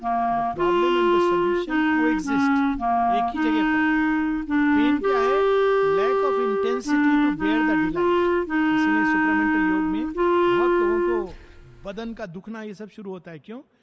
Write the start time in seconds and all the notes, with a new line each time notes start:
0.00 A#3
0.56 F4
1.66 D#4
2.22 C#4
2.77 A#3
3.33 D#4
4.46 D4
5.01 G4
6.84 D4
7.36 D#4
7.92 F4
8.46 D#4
10.14 F4